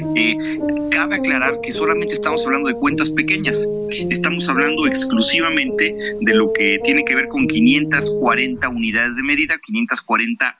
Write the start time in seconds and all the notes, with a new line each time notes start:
0.00 D#4
0.59 D4
1.16 C4
1.44 A#3
1.73 G#3
2.28 A#3
2.88 D#3
3.44 G#3
3.98 F3
4.55 A#3
4.84 C4
5.11 C#4
5.66 G#3
6.26 A3
6.80 A#3
7.40 D#3
7.96 G#3